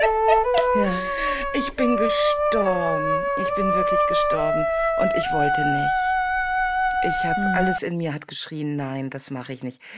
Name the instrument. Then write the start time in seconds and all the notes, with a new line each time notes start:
flute
0.01 A4
0.43 B4
0.83 C#5
1.77 D5
2.63 C#5
3.49 D5
4.36 E5
5.23 F#5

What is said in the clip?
Ja. Ich bin gestorben. Ich bin wirklich gestorben. Und ich wollte nicht. Ich habe hm. alles in mir hat geschrien, nein, das mache ich nicht.